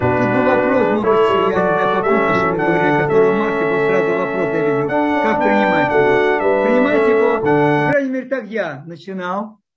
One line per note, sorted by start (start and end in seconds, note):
0.00 0.51 B2
0.00 1.01 D4
0.00 0.77 F#4
0.00 1.01 B4
0.51 1.02 B3
0.77 1.03 G#4
1.02 1.27 A3
1.02 1.54 E4
1.02 5.36 A4
1.02 1.54 C#5
1.27 1.53 G3
1.54 2.04 F#3
1.54 2.05 F#4
1.54 2.02 D5
2.02 2.29 G3
2.02 2.53 E5
2.09 2.58 C#4
2.33 2.58 F#3
2.57 2.80 E3
2.57 3.09 D4
2.57 3.08 F#5
2.80 3.06 D3
3.09 4.88 A3
3.09 4.88 C#4
3.09 4.87 E5
4.87 5.13 D4
4.87 6.90 D4
4.87 5.39 F#5
5.13 5.38 C#4
5.36 5.89 B3
5.36 5.88 B4
5.36 5.89 G5
5.89 6.40 A3
5.89 6.40 F#4
5.89 6.39 F#5
6.39 6.90 G3
6.39 6.91 B4
6.39 7.42 E5
6.90 7.41 A3
6.90 7.42 C#4
6.90 7.93 A4
7.42 7.93 D3
7.42 7.93 D4
7.42 7.93 F#5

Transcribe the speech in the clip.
Тут был вопрос, может быть, я не знаю, попутно, что мы говорили о касторовом масле, был сразу вопрос, я видел, как принимать его принимать его, по крайней мере, так я начинал,